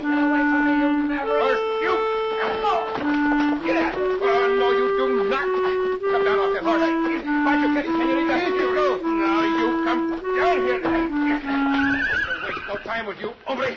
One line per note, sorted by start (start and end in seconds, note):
0.00 1.20 D4
1.22 2.99 A4
2.99 3.59 D4
3.60 3.90 E4
3.91 4.18 F#4
4.18 5.38 G4
5.38 5.98 F#4
5.99 6.59 G4
6.59 7.19 E4
7.22 7.82 D4
7.82 8.41 E4
8.41 8.99 F#4
8.99 10.19 E4
10.20 10.80 F#4
10.80 11.08 E4
11.08 11.38 D4
11.41 12.01 C#4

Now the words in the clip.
Get away from me, you maverick. First, you. No. Get out. Oh, no, you do not. Come down off that horse. Pancho, catch the senorita. Here you go. Now you come down here. Don't waste no time with you, hombre.